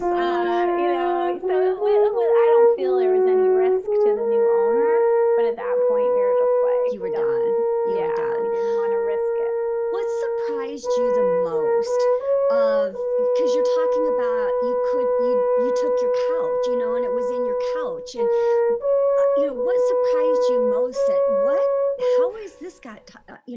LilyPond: \new Staff \with { instrumentName = "horn" } { \time 4/4 \tempo 4 = 86 f'2 fis'8 gis'8 ais'4 | fis'4. gis'8 ais'2 | b'2 ais'2~ | ais'2.~ ais'8 b'8~ |
b'8 ais'8 b'8 cis''4 b'4.~ | b'1~ | b'2 ais'4 cis''4 | b'2 cis''4. b'8 | }